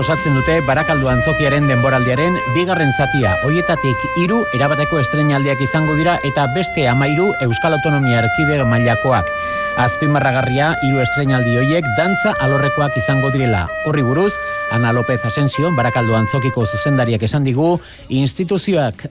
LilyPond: \new Staff \with { instrumentName = "trumpet" } { \time 4/4 \tempo 4 = 112 c''4. d''8 dis''4 d''4 | c''4 g''4 dis''8 d''8 c''4 | d''2 c''2 | f''2 g''4 f''4 |
dis''4 d''2 g''4 | f''4 dis''4 f''4 d''4 | dis''4 f''8 dis''8 d''2~ | d''4 c''2 d''4 | }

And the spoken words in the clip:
osatzen dute barakaldu antzokiaren denboraldiaren bigarren zatia. Hoietatik hiru erabateko estrenaldiak izango dira eta beste amairu Euskal Autonomia Erkide mailakoak. Azpimarragarria hiru estrenaldi hoiek dantza alorrekoak izango direla. Horri buruz, Ana López Asensio, barakaldu antzokiko zuzendariak esan digu, instituzioak